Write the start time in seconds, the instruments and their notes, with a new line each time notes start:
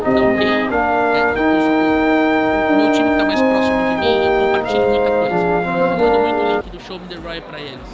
0.00 tuba C4, trombone D#4, horn G4, trumpet D#5
0.36 horn D#4, trombone G#4
0.70 tuba A#3, trombone D4, horn A#4, trumpet F5
1.35 tuba D#4, trombone D#4, trumpet G5
2.66 tuba D4
3.31 tuba C4, horn C5, trumpet G#5
3.96 tuba A#3, horn G4, trumpet G5
4.64 tuba G#3, horn C5, trumpet F5
5.29 tuba F3, trombone D4, horn G#4
5.63 trombone C4, horn C5
5.97 tuba A#3, trombone D4, horn A#4
6.31 horn G#4